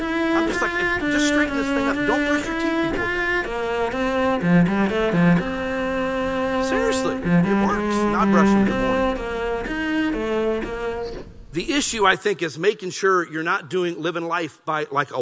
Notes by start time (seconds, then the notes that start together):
0.00 E4
0.53 F4
1.00 D4
1.48 C#4
1.94 D4
2.44 E4
2.96 F4
3.44 A#3
3.92 C4
4.42 F3
4.67 G3
4.89 A3
5.12 F3
5.39 C4
7.24 F3
7.44 G3
7.72 G#3
8.18 G3
8.69 C4
9.16 A#3
9.67 D#4
10.13 A3
10.63 A#3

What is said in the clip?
I'm just like, if just straighten this thing up. Don't brush your teeth before bed. Seriously, it works. Not brush them in the morning though. The issue, I think, is making sure you're not doing living life by like a